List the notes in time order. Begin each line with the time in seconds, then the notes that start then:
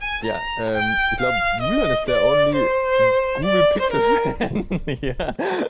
0.00 G#5
0.22 A#5
0.73 G5
1.18 F5
1.59 D#5
2.07 D5
2.52 C5
3.42 D5
3.79 C5
3.90 A#4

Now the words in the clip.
Ja, ähm, ich glaube, Julian ist der Only Google Pixel-Fan hier.